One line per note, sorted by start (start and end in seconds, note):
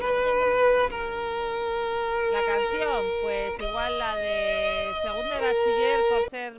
0.00 0.90 B4
0.90 3.59 A#4
3.59 5.39 D#5
5.39 6.28 A#4